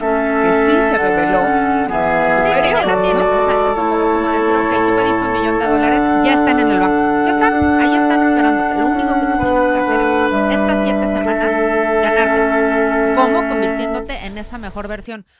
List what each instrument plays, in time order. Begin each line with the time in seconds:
0.00 bassoon A3, clarinet C#4, oboe A4, flute E5
0.94 bassoon D3, clarinet D4, flute F#5
1.40 clarinet C#4
1.86 bassoon E3, clarinet B3, oboe G#4, flute E5
2.80 bassoon F#3, clarinet F#4, oboe A4, flute D5
3.29 bassoon G#3
3.75 bassoon A3, clarinet E4, flute C#5
4.69 bassoon A2
5.60 bassoon D3, clarinet D4, flute F#5
7.50 bassoon D4
8.92 bassoon C#4
9.37 bassoon B3, oboe B4
9.85 bassoon A3
10.30 bassoon G3, flute E5
11.23 bassoon A3, oboe A4
12.17 clarinet C#4